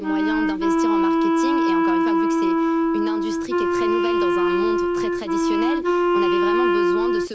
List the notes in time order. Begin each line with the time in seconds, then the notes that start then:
0.00 D#4
0.57 E4
3.48 F4
5.23 E4
5.81 F4